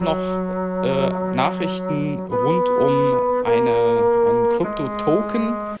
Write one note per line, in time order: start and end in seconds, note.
0.00 2.29 F#3
2.29 3.44 B3
3.44 4.59 A#3
4.63 5.77 G#3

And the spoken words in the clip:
noch äh, Nachrichten rund um eine, einen Krypto-Token,